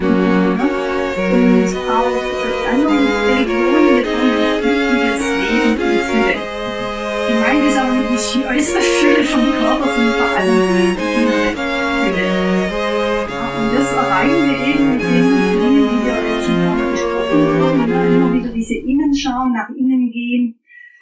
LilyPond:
<<
  \new Staff \with { instrumentName = "violin" } { \time 4/4 \tempo 4 = 104 fis'4 cis''2 dis''4~ | dis''4 f''4 cis''4 dis''4 | f''4 fis''4 f''4 dis''4~ | dis''2. cis''4 |
dis''4 f''4 ais''4 gis''8 fis''8 | f''4 dis''2 f''4~ | f''2 gis''4 dis''4~ | dis''4 cis''4. c''16 ais'16 gis'4 | }
  \new Staff \with { instrumentName = "violin" } { \time 4/4 cis'4 fis'4 ais'4 b'4~ | b'2 ais'4 gis'4~ | gis'4 ais'4 gis'8 ais'8 c''4~ | c''2. ais'4 |
dis''4 cis''2 c''4 | cis''2 c''4 cis''4~ | cis''2 gis'4.~ gis'16 fis'16 | f'2 g'4 f'4 | }
  \new Staff \with { instrumentName = "viola" } { \time 4/4 ais4 cis'4 fis'2~ | fis'4 gis'4 f'4 dis'4 | cis'4. dis'8 f'8 fis'8 gis'4~ | gis'2. f'4 |
dis'4 gis'4 fis'8 f'8 dis'4 | cis'4 ais'4 gis'2~ | gis'2 cis'4. c'8~ | c'4. ais4 c'16 cis'16 c'4 | }
  \new Staff \with { instrumentName = "cello" } { \time 4/4 fis4 ais4 fis4 b4 | ais4 gis4 ais4 c'4 | cis'4 ais8 c'8 cis'4 gis4~ | gis2. ais4 |
c'4 cis'4 fis4 gis4 | ais4 fis4 gis4 cis4~ | cis4. dis8 f8 fis8 gis4 | a8 f8 ais4 e4 f4 | }
>>